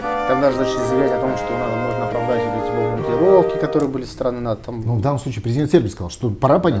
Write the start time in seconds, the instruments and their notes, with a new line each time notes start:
0.00 double bass B3, trombone D4, viola D5, flute F5
0.40 double bass C4, trombone D#4, viola G4, flute D#5
0.84 double bass A#3, flute F5
1.28 double bass G#3, viola C5
2.12 double bass A#3, trombone D4, viola A#4
2.57 viola G#4
2.97 double bass D#3, trombone A#3, viola G4, flute D#5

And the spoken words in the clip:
Там даже начали заявлять о том, что надо, можно оправдать вот эти бомбардировки, которые были со стороны НАТО. Там... Ну, в данном случае президент Сербии сказал, что пора понять.